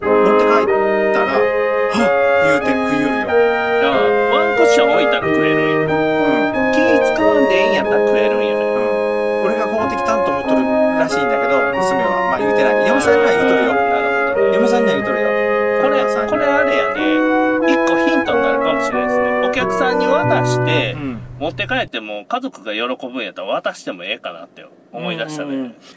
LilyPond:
<<
  \new Staff \with { instrumentName = "trumpet" } { \time 4/4 \tempo 4 = 92 gis'4 dis''2 f''4 | gis''4 g''4 f''2 | dis''4 g''4 gis''8. g''16 ais''4 | gis''1~ |
gis''4 f''4 ais''4 gis''4 | fis''4 f''4 dis''2~ | dis''4 e''4 fis''4 gis''4 | fis''8 e''8 d''4 cis''8 b'4. | }
  \new Staff \with { instrumentName = "horn" } { \time 4/4 dis'4 ais'4 c''4 cis''4 | dis''2. d''4 | ais'2 c''4 cis''4 | c''2. cis''4 |
dis''4 cis''2 c''4 | cis''8 dis''8 f''8 cis''4. c''4~ | c''4 cis''4 b'2 | cis''4 b'4 ais'4 fis'4 | }
  \new Staff \with { instrumentName = "trombone" } { \time 4/4 c'4 dis'4 gis'2~ | gis'4 ais'4 c''4 ais'8 gis'8 | g'4 dis'2.~ | dis'2. f'4 |
dis'4 gis'4 fis'8 f'8 dis'4 | ais'4 gis'4 ais'4 gis'4~ | gis'2 fis'4 e'4 | cis'4 fis'4 e'8 d'4. | }
  \new Staff \with { instrumentName = "tuba" } { \time 4/4 gis4 g4 gis4 cis'4 | c'4 ais4 gis4 ais4 | dis4 dis'8 d'8 c'8 ais8 gis8 g8 | gis2. cis'4 |
c'4 cis'4 fis4 gis4 | ais8 c'8 cis'4 g4 gis4~ | gis4 cis'4 dis'4 e'4 | ais4 b4 fis4 b,4 | }
>>